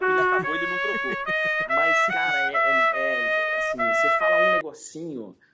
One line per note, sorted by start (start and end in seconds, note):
0.01 0.42 F#4
0.42 1.25 C#5
1.25 1.67 D#5
1.68 2.09 E5
2.09 2.51 F#5
2.53 2.93 E5
2.93 3.76 D#5
3.78 4.20 E5
4.20 4.61 D#5